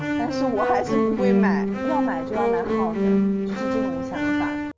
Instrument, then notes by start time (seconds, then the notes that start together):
double bass
0.00 D4
0.28 C4
0.57 B3
0.88 A3
1.16 G3
1.73 C4
2.34 A#3
2.68 A3
2.94 G3
3.55 C4
4.13 D4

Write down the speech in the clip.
但是我还是不会买，要买就要买好的，就是这种想法。